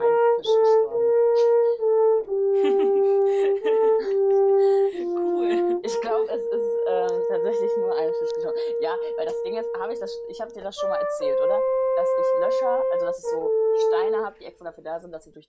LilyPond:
\new Staff \with { instrumentName = "horn" } { \time 4/4 \tempo 4 = 134 ais'4 a'4 ais'2 | a'4 g'2. | a'4 g'2 f'4~ | f'4 ais'8 a'8 ais'2~ |
ais'1~ | ais'1 | d''4 c''2.~ | c''4. ais'8 a'2 | }